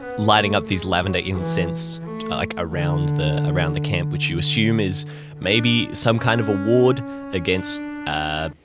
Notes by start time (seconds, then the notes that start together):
0.00 B3
0.35 A3
0.68 G#3
1.00 F#3
1.38 E3
2.06 A3
2.71 D3
5.42 D4
6.14 C#4
7.50 D4